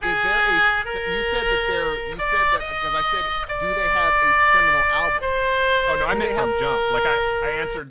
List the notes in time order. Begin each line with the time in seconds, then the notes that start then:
0.01 G#4
0.85 A#4
2.18 D5
2.59 D#5
3.48 D5
5.21 C5
6.08 A#4